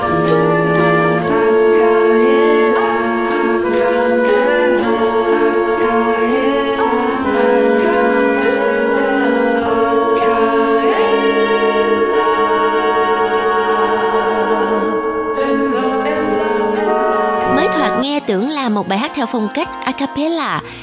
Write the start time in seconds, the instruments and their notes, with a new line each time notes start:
0.00 trombone E4, horn G#4, trumpet D5
0.07 tuba E3
1.21 tuba A3, horn A4, trumpet C#5
3.62 tuba G#3, horn B4, trumpet B4
4.83 tuba A3, horn A4, trumpet C#5
7.22 tuba G#3, trumpet B4, horn B4
9.63 tuba A3, horn A4, trumpet C#5
16.23 tuba G#3
16.84 trombone F#4, trumpet D#5
17.46 tuba F#3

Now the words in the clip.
耶拉，阿卡耶拉，阿卡耶拉，阿卡耶拉。Mới thoạt nghe tưởng là một bài hát theo phong cách a cappella,